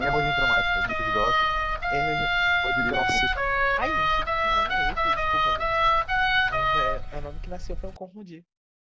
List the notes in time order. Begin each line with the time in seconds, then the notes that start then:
0.00 F5
0.88 D#5
1.81 F5
2.93 F#5
3.36 C#5
3.80 D#5
4.25 E5
4.69 F#5
4.95 E5
5.16 D#5
5.58 E5
6.08 F#5
6.51 D#5